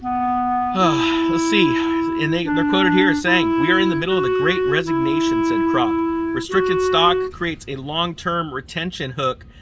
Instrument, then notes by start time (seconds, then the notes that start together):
clarinet
0.00 B3
0.79 E4
2.43 D4
3.22 E4
4.06 F#4
4.83 E4
6.49 F#4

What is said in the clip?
let's see. And they, they're quoted here as saying, We are in the middle of the great resignation, said Kropp. Restricted stock creates a long term retention hook